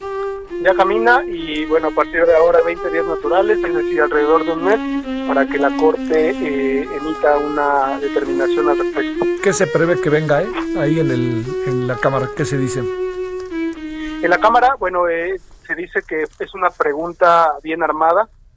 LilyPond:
\new Staff \with { instrumentName = "viola" } { \time 4/4 \tempo 4 = 131 g'4 f'2 dis'4~ | dis'4 ais'8 gis'8 g'4 f'4~ | f'4 dis'4 cis'4 c'4 | cis'4 c'2 gis'4~ |
gis'4 cis'8 dis'8 f'4. dis'8 | f'8 fis'16 gis'16 ais'8 fis'8 dis'8 gis'16 fis'16 e'4~ | e'4 fis'4 gis'4 fis'4~ | fis'4. e'8 dis'2 | }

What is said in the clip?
Ya camina y bueno, a partir de ahora 20 días naturales, es decir, alrededor de un mes, para que la Corte eh, emita una determinación al respecto. ¿Qué se prevé que venga eh? ahí en, el, en la Cámara? ¿Qué se dice? En la Cámara, bueno, eh, se dice que es una pregunta bien armada,